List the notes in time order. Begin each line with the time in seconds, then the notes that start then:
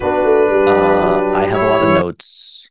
0.00 B3 D4 F#4 B4
0.23 A3
0.49 G3 G4
1.02 F#3
1.52 E4 C#5
1.79 E3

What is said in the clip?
Uh, I have a lot of notes.